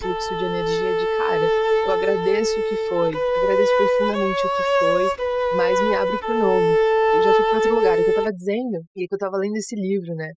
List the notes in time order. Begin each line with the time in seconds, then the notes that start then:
0.01 A4
3.13 B4
4.14 C#5
5.18 B4
6.21 A4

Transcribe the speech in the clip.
fluxo de energia de cara. Eu agradeço o que foi, agradeço profundamente o que foi, mas me abro para o novo. já fui para outro lugar. O que eu tava dizendo, e que eu tava lendo esse livro, né?